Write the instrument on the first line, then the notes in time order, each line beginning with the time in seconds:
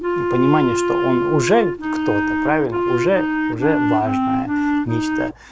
clarinet
0.00 F4
1.78 D#4
2.69 F4
3.10 D#4
3.57 D4
4.01 C4
4.45 D4
4.85 D#4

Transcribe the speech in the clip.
понимание, что он уже кто-то, правильно, уже, уже важное, нечто,